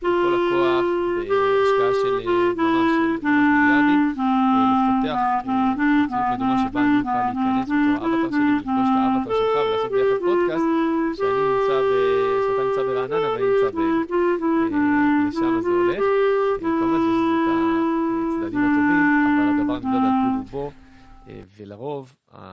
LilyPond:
\new Staff \with { instrumentName = "clarinet" } { \time 4/4 \tempo 4 = 94 f'2 g'4. f'8 | e'4 d'4. c'4. | b8 c'8 d'8 b8 c'8 d'8 b8 c'8 | d'8 e'8 d'8 c'4 a'4 g'8 |
f'8 e'4 g'2~ g'8~ | g'8 a'8 g'8 e'8 f'8 e'8 d'4 | e'8 f'8 g'4 e'2~ | e'4 d'2 c'4 | }